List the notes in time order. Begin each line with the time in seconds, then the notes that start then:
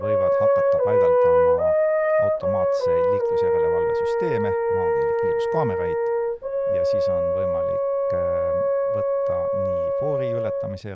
0.00 C#5
0.79 B4
1.58 D#5
2.40 C#5
2.80 B4
3.19 A#4
6.41 C#5